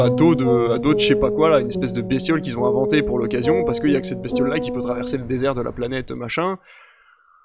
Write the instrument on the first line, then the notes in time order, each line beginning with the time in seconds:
tuba
0.00 B3
0.43 A#3
0.86 G#3
1.72 F#3
2.56 G#3
3.43 A#3
3.85 F#3
4.31 B3